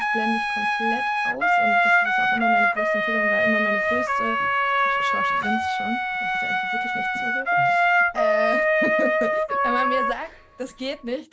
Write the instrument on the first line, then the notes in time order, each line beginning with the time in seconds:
trumpet
0.00 G#5
1.40 F5
2.05 F#5
2.40 F5
2.75 D#5
4.07 C#5
5.42 F#5
7.45 F5
8.15 D#5
9.48 C#5